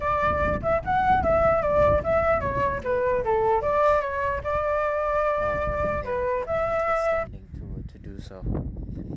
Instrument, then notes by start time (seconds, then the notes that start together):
flute
0.00 D5
0.62 E5
0.84 F#5
1.23 E5
1.62 D5
2.03 E5
2.40 C#5
2.83 B4
3.24 A4
3.61 D5
4.01 C#5
4.43 D5
6.04 B4
6.46 E5